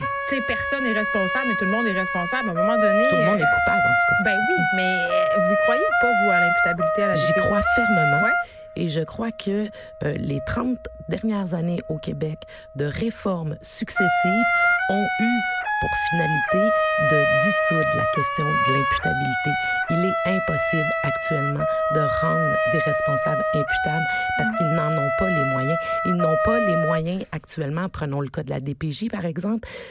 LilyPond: \new Staff \with { instrumentName = "trumpet" } { \time 4/4 \tempo 4 = 71 cis''2. dis''4 | f''4 fis''4 dis''4 f''4 | dis''4 f''4 dis''2~ | dis''1~ |
dis''8 f''4 fis''4 gis''4 dis''8~ | dis''4. cis''4 fis''4 e''8~ | e''4. dis''2~ dis''8 | fis''4 e''2 dis''4 | }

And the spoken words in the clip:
tu sais, personne n'est responsable, mais tout le monde est responsable. À un moment donné. Tout le monde est euh, coupable, en tout cas. Ben oui, mais euh, vous y croyez ou pas, vous, à l'imputabilité à la J'y crois fermement. Et je crois que euh, les 30 dernières années au Québec de réformes successives ont eu pour finalité de dissoudre la question de l'imputabilité. Il est impossible actuellement de rendre des responsables imputables parce mm. qu'ils n'en ont pas les moyens. Ils n'ont pas les moyens actuellement, prenons le cas de la DPJ par exemple,